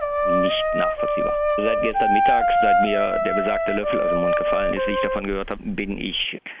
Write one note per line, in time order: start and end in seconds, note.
0.00 0.47 D5
0.47 0.94 D#5
0.96 1.92 D5
1.93 2.40 G5
2.40 2.85 F5
2.85 3.81 E5
3.81 4.75 D5
4.75 5.23 C5